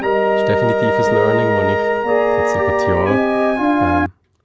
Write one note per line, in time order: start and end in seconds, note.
0.00 1.02 G3
0.00 2.06 A#4
0.00 2.06 D#5
0.00 3.05 A#5
1.04 2.03 G#3
2.03 3.04 A#3
2.03 2.57 G#4
2.03 3.07 D5
2.57 3.56 G4
3.05 3.58 C4
3.05 3.59 D#5
3.05 4.06 G#5
3.56 4.06 D4
3.56 4.06 F4
3.56 4.06 F5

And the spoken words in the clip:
Das ist definitiv ein Learning, das ich jetzt über die Jahre ähm,